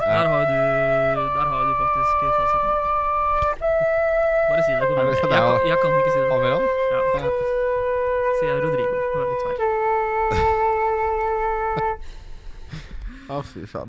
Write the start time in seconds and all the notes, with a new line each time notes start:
0.00 E5
1.15 D5
3.60 E5
4.80 C5
7.21 B4
9.58 A4